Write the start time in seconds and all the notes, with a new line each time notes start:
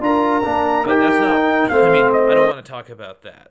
0.00 D4 F4 A#4 A#5
0.43 A#3 D4
0.84 D#4 G4 G5
1.33 D#4
1.68 A3 C4 C5 F5
2.12 D#5